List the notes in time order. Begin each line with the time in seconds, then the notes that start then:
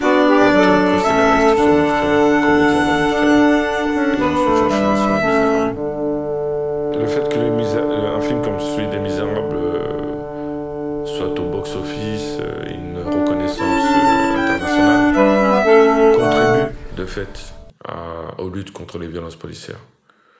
0.00 B3 D4 F#4 D5
0.26 G4
0.52 F#3 A4
1.03 A3 C#4 E5
1.55 D3 D4 F#5
3.09 D4
3.95 C#4
4.19 B3 B4
4.44 A3
4.68 G3 E5
5.21 A3 C#4 A4
5.72 D3 D4 F#5
13.03 D4
13.56 C#4 E4 A5
13.81 D4
14.06 E4
14.36 G5
14.59 D4 F#5
15.13 G3 B4 E5
15.40 C#4
15.51 B3
15.63 A3 C#4 A4
16.16 D3 A3 F#5